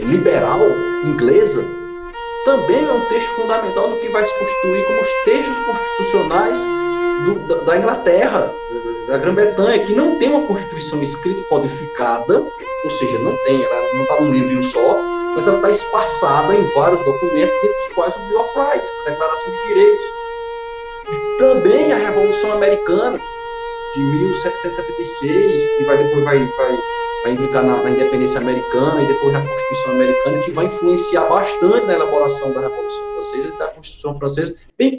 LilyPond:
\new Staff \with { instrumentName = "violin" } { \time 4/4 \tempo 4 = 57 f'2 ais'2 | c''4 ais'4 f'4 ais'4~ | ais'1 | c''2 f'4 ais'4 |
c''4 ais'2. | gis'2 ais'2 | a'4 ais'4 gis'4 ais'4 | c''4 gis'2. | }